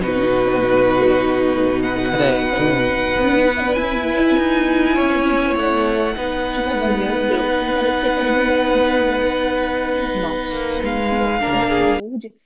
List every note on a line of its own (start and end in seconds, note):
0.00 3.15 B2
0.00 3.75 D#4
0.00 1.82 F#4
0.00 1.81 B4
1.81 4.95 B4
1.81 3.74 F#5
3.16 3.76 B3
3.74 6.15 E4
3.74 4.37 E4
3.74 5.54 G#5
4.37 4.97 D#4
4.95 5.55 C#4
4.95 6.15 C#5
5.55 6.15 A3
5.55 10.83 F#5
6.16 10.50 B3
6.16 11.40 D#4
6.16 11.40 B4
10.50 10.80 A#3
10.83 11.40 G#3
10.83 12.00 F5
11.40 12.00 A#3
11.40 12.00 D4
11.40 11.69 A#4
11.69 11.99 G#4